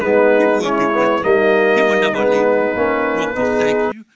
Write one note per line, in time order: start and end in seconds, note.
0.00 1.22 G#3
0.00 0.62 B3
0.00 0.62 D#4
0.00 0.61 B4
0.62 0.92 C#4
0.62 1.22 E4
0.62 1.23 C#5
0.94 1.22 B3
1.22 2.14 G3
1.22 2.13 A#3
1.22 3.36 D#4
1.22 2.14 D#5
2.14 2.74 G#3
2.14 2.76 B3
2.14 3.92 B4
2.75 3.35 A#3
2.75 3.35 C#4
3.35 3.92 B3
3.35 3.92 D#4
3.35 3.92 G#4